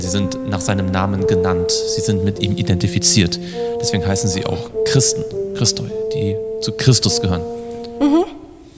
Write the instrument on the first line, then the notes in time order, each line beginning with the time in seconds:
tuba
0.03 C4
1.17 A3
2.36 F3
3.51 A#3
4.72 A3
5.32 G3
5.88 A3
7.05 A#3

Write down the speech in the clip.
Sie sind nach seinem Namen genannt. Sie sind mit ihm identifiziert. Deswegen heißen sie auch Christen, Christoi, die zu Christus gehören.